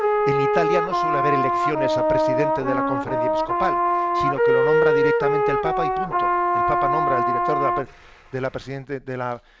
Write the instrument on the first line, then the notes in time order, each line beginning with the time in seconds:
trombone
0.00 G#4
0.90 F4
1.73 D#4
2.63 C#4
3.08 D#4
3.48 F4
4.36 A#4
5.21 G#4
5.64 F#4
6.11 F4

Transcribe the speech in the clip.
en Italia no suele haber elecciones a presidente de la conferencia episcopal, sino que lo nombra directamente el Papa y punto. El Papa nombra al director de la, de la presidente de la